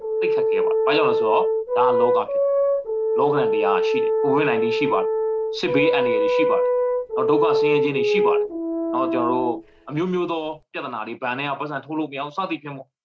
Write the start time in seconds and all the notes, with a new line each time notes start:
0.00 A4
1.67 B4
2.25 C#5
2.85 A4
5.64 B4
7.09 A4
7.91 G#4
8.49 E4